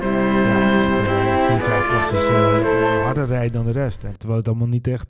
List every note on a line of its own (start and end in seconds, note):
0.00 1.05 C3
0.00 1.05 G3
0.00 1.07 E4
0.00 1.57 C5
1.05 1.57 C4
1.05 1.59 E4
1.05 1.57 G4
1.57 1.83 B3
1.57 2.08 F4
1.57 1.83 G#4
1.57 2.12 D5
1.86 2.09 A3
1.86 2.11 A4
2.08 2.62 G#3
2.08 3.12 E4
2.08 2.63 B4
2.08 2.62 E5
2.62 3.15 A3
2.62 3.16 A4
2.62 3.14 C5